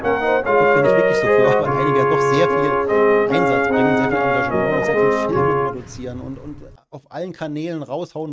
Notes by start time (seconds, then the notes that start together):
0.00 A#3 C#4 A#4 F#5
0.20 D#4 C5
0.43 G#3 F4 C#5 F5
0.82 F#3 A#4 D#5
1.13 A#4
1.23 G#3 G#4 C5
1.43 F#4
1.64 C#3 F4 G#4 C#5
2.49 C#4
2.87 G#3 C4 D#5
3.27 C#4 F5
3.68 C4 D#4 F#5
4.09 C#4 F5
4.50 F#3 A#4 D#5
4.69 C4
4.84 A#3
4.92 G#3 C4 G#4
5.31 C#3 F4 C#5